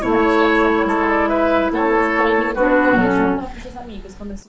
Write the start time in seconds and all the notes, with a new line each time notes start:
0.00 A3 E4 C#5
0.85 G#3 A4
1.09 D5
1.28 B4 E5
1.71 A3 A4 C#5
2.54 B3 D4 F#4 B4
2.95 F#3 C#4 A4